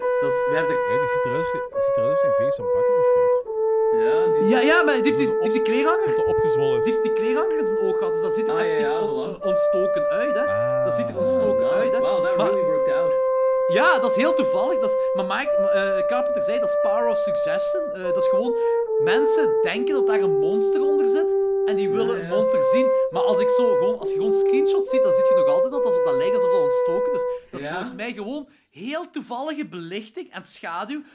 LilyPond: \new Staff \with { instrumentName = "horn" } { \time 4/4 \tempo 4 = 70 b'2 cis''4 b'4 | a'1~ | a'2. d''4~ | d''4 c''2.~ |
c''2 d''2~ | d''4 c''8 ais'8 a'4 g'4~ | g'2 c''4 b'4 | g'4 c''4 b'2 | }